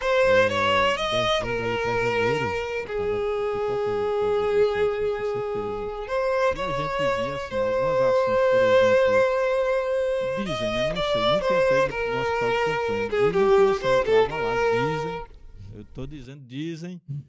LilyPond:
\new Staff \with { instrumentName = "violin" } { \time 4/4 \tempo 4 = 126 c''4 cis''4 dis''4 ais'4~ | ais'2 gis'2~ | gis'1~ | gis'8. c''4 cis''2 c''16~ |
c''1~ | c''2 dis''4 d''4 | c''4 ais'2~ ais'8 gis'8 | g'4 c''8 a'8 ais'2 | }